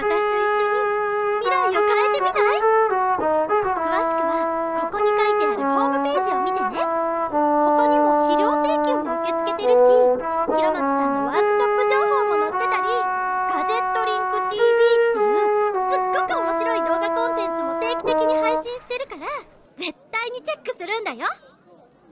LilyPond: \new Staff \with { instrumentName = "trombone" } { \time 4/4 \tempo 4 = 103 gis'2~ gis'8 fis'8 gis'8. fis'16 | gis'8 a'8 fis'8 dis'8 gis'16 fis'16 e'4.~ | e'8 gis'4 cis'4 fis'4 e'8~ | e'8 d'2. e'8~ |
e'8 b4 e'8 dis'8 cis'4 gis'8~ | gis'4. fis'2~ fis'8~ | fis'4 ais'4 gis'4 fis'4 | e'2. dis'4 | }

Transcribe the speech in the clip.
私と一緒に未来を変えてみない？詳しくはここに書いてあるホームページを見てね。他にも資料請求も受け付けてるし平松さんのワークショップ情報も載ってたり ガジェットリンク TV っていうすっご く面白い動画コンテンツも定期的に配信してるから絶対にチェックするんだよ。